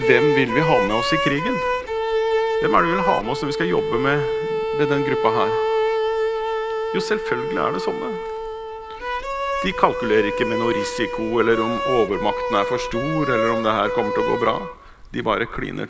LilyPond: \new Staff \with { instrumentName = "violin" } { \time 4/4 \tempo 4 = 130 a'4 b'4 cis''4 b'4 | a'2 b'4 a'4~ | a'1~ | a'1~ |
a'2.~ a'8 b'8 | cis''4 b'2.~ | b'4 cis''4~ cis''16 b'4.~ b'16 | cis''2 b'2 | }